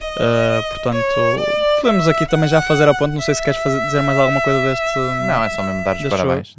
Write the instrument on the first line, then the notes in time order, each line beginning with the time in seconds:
violin
0.00 D#5
0.92 C#5
1.37 D5
1.85 E5
2.27 F#5
3.18 E5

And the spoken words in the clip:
Uh, portanto, podemos aqui também já fazer a ponto. Não sei se queres fazer, dizer mais alguma coisa deste. Não, é só mesmo dar os parabéns.